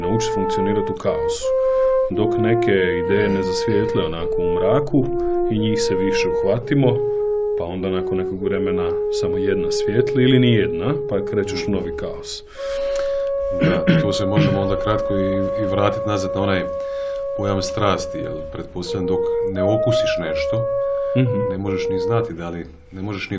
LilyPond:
\new Staff \with { instrumentName = "horn" } { \time 4/4 \tempo 4 = 86 a'4. ais'8 c''4 f'4 | ais'2 a'4 f'4 | ais'4. gis'4. fis'4 | gis'1~ |
gis'2 cis''2~ | cis''1~ | cis''2. ais'4 | dis''4 cis''4. b'8 ais'4 | }